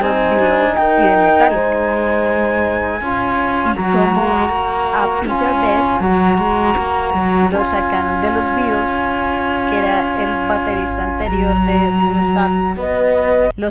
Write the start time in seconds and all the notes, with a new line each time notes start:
0.00 C4 D#4 C5 G#5
0.39 D4
0.76 D#4 A#4 G5
1.49 G#3 C5 G#5
3.00 C#4 F4 C#5
3.75 F#3 F#4 A#5
4.15 G#3
4.48 A#3
5.25 C#4 F4 G#5
6.00 F#3 F#4 A#5
6.37 G#3
6.77 A#3
7.14 F#3
7.51 C#4 F4 G#5
11.24 F#3 F#4 A#5
12.76 B3 B4 D#5